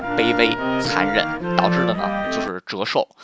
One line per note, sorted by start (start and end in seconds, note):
0.00 0.57 A#2
0.00 0.58 D4
0.00 1.39 A#4
0.00 0.55 F5
0.57 0.84 C3
0.57 0.84 C4
0.57 0.84 D#5
0.84 1.14 D3
0.84 1.12 D4
0.84 1.39 F5
1.14 1.40 D#3
1.14 1.40 A#3
1.39 1.95 F3
1.39 1.95 F4
1.39 1.97 A4
1.39 1.67 C5
1.67 1.91 D5
1.91 2.23 G3
1.91 2.22 A#3
1.91 2.48 G4
1.91 2.46 D#5
2.22 2.48 A3
2.22 2.48 C4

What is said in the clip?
卑微、残忍导致的呢，就是折寿。